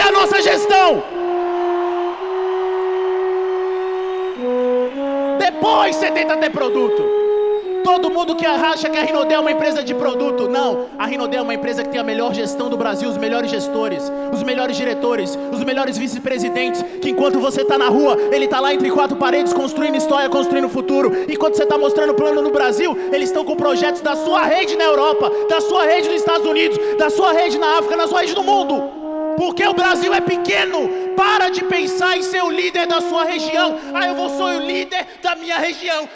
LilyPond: \new Staff \with { instrumentName = "horn" } { \time 4/4 \tempo 4 = 55 gis'4 f'4 fis'2 | b8 cis'8 dis'4 gis'4 fis'8 e'8 | dis'4 b4 cis'2~ | cis'2. f'8 fis'8 |
gis'4 fis'8 f'8 dis'8 f'8 fis'8 gis'8~ | gis'4 fis'8 f'8 dis'8 gis'4.~ | gis'2 cis'8 dis'8 f'4 | fis'2 f'8 dis'8 cis'4 | }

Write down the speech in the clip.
a nossa gestão. Depois você tenta ter produto. Todo mundo que acha que a Rinodé é uma empresa de produto. Não, a Rinodé é uma empresa que tem a melhor gestão do Brasil, os melhores gestores, os melhores diretores, os melhores vice-presidentes. Que enquanto você está na rua, ele está lá entre quatro paredes construindo história, construindo futuro. Enquanto você está mostrando plano no Brasil, eles estão com projetos da sua rede na Europa, da sua rede nos Estados Unidos, da sua rede na África, na sua rede no mundo. Porque o Brasil é pequeno. Para de pensar em ser o líder da sua região. Ah, eu vou ser o líder da minha região.